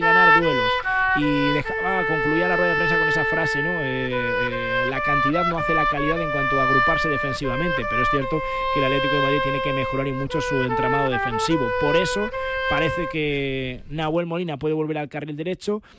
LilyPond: \new Staff \with { instrumentName = "oboe" } { \time 4/4 \tempo 4 = 146 a'4 b'4 fis'4 b'4 | a'1~ | a'2 b'4 c''4 | d''4 e''8 d''4 cis''8 d''4~ |
d''2 c''4 d''4 | c''1~ | c''4 b'4 a'4 g'8 a'8 | b'2 c''2 | }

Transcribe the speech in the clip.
ganar duelos. Y dejaba, concluía la rueda de prensa con esa frase, ¿no? Eh, eh, la cantidad no hace la calidad en cuanto a agruparse defensivamente, pero es cierto que el Atlético de Madrid tiene que mejorar y mucho su entramado defensivo. Por eso parece que Nahuel Molina puede volver al carril derecho